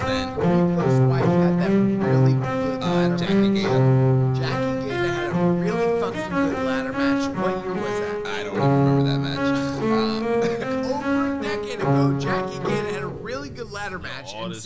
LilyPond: \new Staff \with { instrumentName = "double bass" } { \time 4/4 \tempo 4 = 147 c'4 f4 c4 f4 | g4 c4 c'4 f4 | g4 c2 c'4 | f'4 f4 ais4 dis'8 cis'8 |
c'4 cis'4 fis4 gis4~ | gis4 cis2 cis'4 | a4 ais4 c'4 cis'4 | gis4 cis4 fis4 gis4 | }